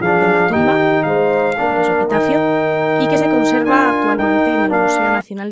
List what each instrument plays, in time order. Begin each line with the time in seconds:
0.00 tuba F3, trombone D4, horn G#4, trumpet F5
0.50 tuba D#3, trombone D#4, horn G4, trumpet G5
1.03 tuba G#3, horn C5, trumpet F5
1.57 tuba A#3, trombone D4, horn A#4
2.09 tuba D#3, trombone D#4, trumpet G5
3.14 tuba D#4
3.64 tuba D4, trombone F4, trumpet G#5
4.17 tuba D#4, trombone D#4, trumpet G5
4.68 tuba A#3, trombone D4, trumpet F5